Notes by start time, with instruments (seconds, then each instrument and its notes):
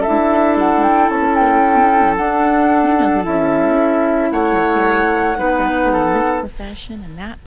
0.00 clarinet E4, oboe A4, flute E5
0.07 bassoon D4
0.58 flute F#5
0.82 flute G5
1.09 bassoon C#4, flute A5
1.35 flute G5
2.16 bassoon D4, clarinet D4, flute F#5
3.22 bassoon C#4, clarinet E4, flute E5
4.31 bassoon A3, oboe C#5, flute F#5
5.36 bassoon B3, clarinet D#4, oboe B4
5.92 oboe A4